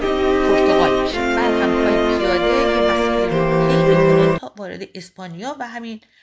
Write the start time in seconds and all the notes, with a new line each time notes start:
0.00 C4 D#4 G4 D#5
1.10 A3 C4 F4 F5
1.40 D#5
2.18 A#3 D5
3.30 E3 G4 C5
3.82 G3